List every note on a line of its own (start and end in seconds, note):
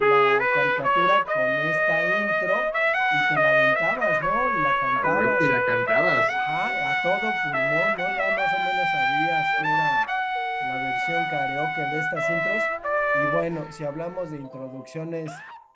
0.01 0.39 G#4
0.39 0.81 B4
0.83 1.25 C#5
1.27 2.73 D#5
2.73 2.94 E5
2.94 3.35 F#5
3.35 3.75 D#5
3.75 3.96 E5
4.00 4.21 D#5
4.21 5.03 C#5
5.03 5.86 B4
5.86 6.28 E5
6.28 7.53 F#5
7.53 7.95 E5
7.98 8.19 F#5
8.19 8.37 E5
8.37 9.63 G5
9.63 10.05 A5
10.07 12.15 F#5
12.15 12.78 E5
12.83 13.46 D5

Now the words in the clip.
la caricatura con esta intro y te la aventabas, ¿no? Y la cantabas. Y la cantabas. Ajá, a todo pulmón, ¿no? Ya más o menos sabías que era la versión karaoke de estas intros. Y bueno, si hablamos de introducciones